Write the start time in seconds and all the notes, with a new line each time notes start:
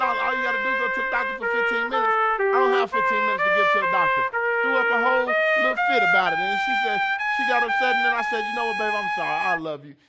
0.00 C5
1.41 A#4
1.92 A4
2.38 G4
2.91 C5
3.38 D5
3.81 C5
4.32 A#4
5.26 D#5
5.76 F5
6.25 G5
7.18 G#5
7.67 G5
8.16 G#5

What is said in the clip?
All you got to do go to the doctor for 15 minutes. I don't have 15 minutes to get to the doctor. Threw up a whole little fit about it. And she said, she got upset. And then I said, you know what, babe, I'm sorry. I love you.